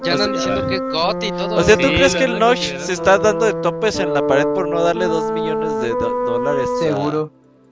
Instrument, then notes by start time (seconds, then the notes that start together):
bassoon
0.00 C4
1.00 F3
2.94 E3
3.92 D3
4.93 A3
5.87 B3